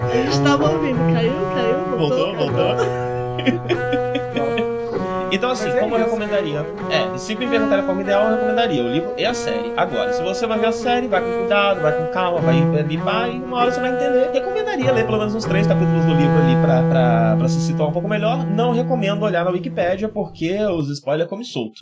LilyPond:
\new Staff \with { instrumentName = "double bass" } { \time 4/4 \tempo 4 = 97 b,8 cis8 dis8 e8 fis2 | b,2 b4 ais4 | fis4 b8 ais8 gis4 fis4 | cis'4 b2 ais4 |
b4 ais8 gis8 ais4 b4 | e4 fis4 b2 | b,4 e2.~ | e1 | }